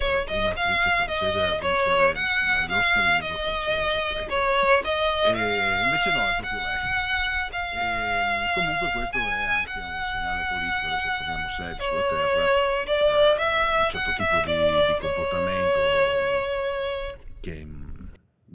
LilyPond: \new Staff \with { instrumentName = "violin" } { \time 4/4 \tempo 4 = 112 cis''8 dis''8 f''4 dis''4 cis''4 | fis''4 f''4 dis''2 | cis''4 dis''4 f''2 | fis''2 f''2~ |
f''4 gis''4 fis''2~ | fis''2 cis''2 | d''4 e''4 fis''8 e''8 d''4 | cis''1 | }